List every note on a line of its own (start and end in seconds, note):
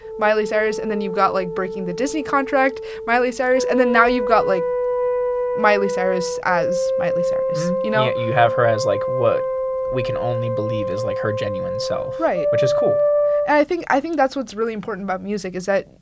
0.00 3.52 A4
3.52 6.45 B4
6.45 12.33 C5
12.34 13.50 D5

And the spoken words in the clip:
Miley Cyrus, and then you've got like breaking the Disney contract Miley Cyrus, and then now you've got like Miley Cyrus as Miley Cyrus. Mhm. You know, Yeah, you have her as like what we can only believe is like her genuine self, right? which is cool. And I think I think that's what's really important about music is that